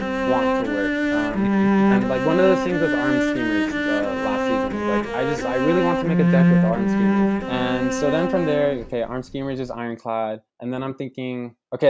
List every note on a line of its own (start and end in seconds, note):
0.00 0.65 C4
0.65 1.32 D4
1.34 2.01 G3
2.02 2.69 C4
2.70 3.36 D4
3.36 3.70 D#4
3.70 4.03 D4
4.03 4.71 C4
4.71 5.04 G#3
5.04 5.37 A#3
5.40 6.05 C4
6.05 6.72 F3
6.75 7.40 G3
7.40 8.75 C4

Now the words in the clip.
want to work. Um, mm-hmm. And like one of those things was armed schemers uh, last season. Is like I just I really want to make a deck with armed schemers. And so then from there, okay, armed schemers is ironclad, and then I'm thinking, okay,